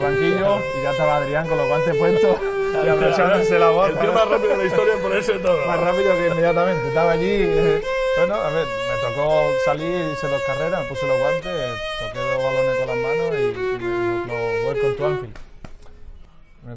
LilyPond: \new Staff \with { instrumentName = "violin" } { \time 4/4 \tempo 4 = 126 g'4 c''2 b'4 | a'4 g'2 a'4 | b'2.~ b'8 c''8~ | c''4. ais'2 gis'8~ |
gis'8 c''4 cis''2 c''8~ | c''8 cis''2~ cis''8 c''4 | dis''4. cis''8 c''4 ais'4 | gis'8 fis'8 f'4 ais'4 gis'8 fis'8 | }